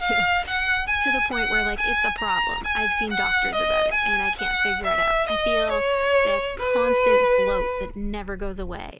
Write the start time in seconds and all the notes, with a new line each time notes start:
0.00 F5
0.47 F#5
0.86 G#5
1.31 F#5
1.77 G#5
2.17 A#5
2.64 G#5
3.10 F#5
3.52 D#5
3.91 G#5
4.38 F#5
4.84 E5
5.26 D#5
5.69 C#5
6.58 B4